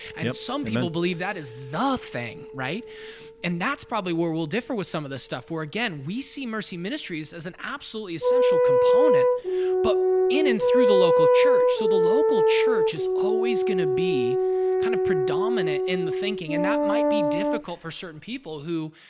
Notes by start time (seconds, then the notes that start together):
0.00 A4
8.21 B4
9.44 F#4
10.58 B4
11.76 A4
12.94 F#4
16.47 D4